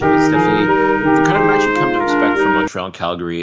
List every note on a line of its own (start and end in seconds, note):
0.00 0.34 D#3
0.00 2.03 D#4
0.00 0.30 G4
0.00 1.33 A#4
0.30 0.66 F3
0.30 0.64 G#4
0.66 1.00 G3
0.66 1.00 A#4
1.01 1.33 D#3
1.01 1.68 G4
1.33 2.33 G#3
1.33 1.99 C5
1.71 2.38 F4
1.99 2.35 D4
1.99 2.67 A#4
2.33 2.67 G3
2.33 2.68 D#4
2.33 2.68 A#4